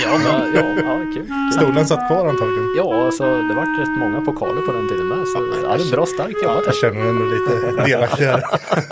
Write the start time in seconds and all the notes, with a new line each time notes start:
0.00 D#4
1.27 C#4
1.91 B3
2.24 F#4
2.87 E4
3.17 D#4
4.40 F#4
6.30 G#4
6.96 F#4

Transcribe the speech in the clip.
Ja, men, ja, ja kul. kul. Stolen satt kvar antagligen. Ja, alltså det vart rätt många pokaler på den tiden med. Så ja, det är bra starkt Ja, jobbat. jag känner mig ändå lite delaktig här.